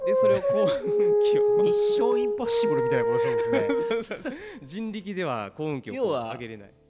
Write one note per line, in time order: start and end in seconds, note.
0.00 0.40 C5
0.40 0.81 C#5
0.81 2.42 G#4
2.42 4.05 A#4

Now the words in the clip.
でそれを耕運機を。ミッションインポッシブルみたいなことそうですね。人力では耕運機を上げれない。